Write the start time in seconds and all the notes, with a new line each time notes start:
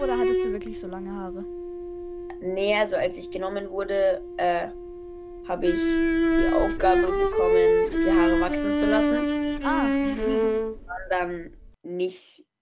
0.00 F#4
0.55 F4
5.64 E4
6.81 F4
7.07 G4
7.31 A4
7.92 E4
8.48 D4
9.60 C#4
10.17 A3